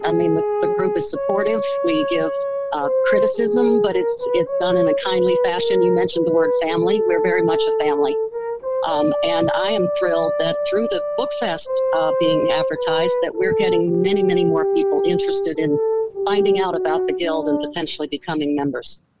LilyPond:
\new Staff \with { instrumentName = "horn" } { \time 4/4 \tempo 4 = 108 gis'2 cis''2~ | cis''4 c''4 gis'4 ais'8 b'8 | cis''4 b'4 ais'4 b'4 | a'2. ais'8 c''8 |
d''1~ | d''4 c''2 b'4 | a'4 g'2. | a'4 g'4 fis'4 d'4 | }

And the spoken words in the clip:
I mean, the, the group is supportive. We give uh, criticism, but it's it's done in a kindly fashion. You mentioned the word family. We're very much a family. Um, and I am thrilled that through the book fest uh, being advertised, that we're getting many, many more people interested in finding out about the guild and potentially becoming members.